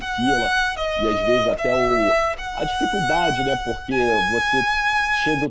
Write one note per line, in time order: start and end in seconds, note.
0.00 0.76 F#5
0.76 1.54 D#5
1.58 2.36 E5
2.38 3.90 F#5
3.90 5.46 G#5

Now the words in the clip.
fila e às vezes até o, a dificuldade, né? Porque você chega,